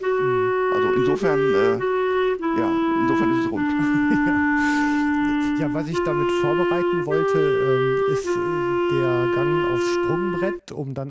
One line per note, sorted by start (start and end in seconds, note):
0.00 1.18 F#4
1.19 1.77 G4
1.77 2.36 F#4
2.39 3.52 E4
3.52 5.88 D4
5.91 7.07 F4
7.07 8.23 G4
8.23 10.58 F4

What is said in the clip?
Mhm. Also insofern, äh, ja, insofern ist es rund. ja. Ja, was ich damit vorbereiten wollte, ähm, ist äh, der Gang aufs Sprungbrett, um dann